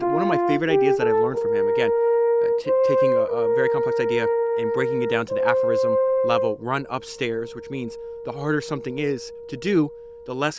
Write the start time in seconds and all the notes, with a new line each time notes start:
0.00 F4
0.67 G4
0.98 A4
1.33 A#4
2.65 C5
3.28 A#4
5.28 C5
6.59 A#4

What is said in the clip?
the, one of my favorite ideas that I've learned from him. Again, uh, t- taking a, a very complex idea and breaking it down to the aphorism level, run upstairs, which means the harder something is to do, the less